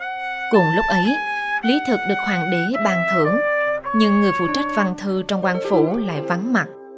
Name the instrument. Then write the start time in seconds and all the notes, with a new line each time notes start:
trumpet
0.00 F#5
0.54 A5
1.05 G#5
1.62 F#5
2.73 E5
3.24 D5
3.84 C#5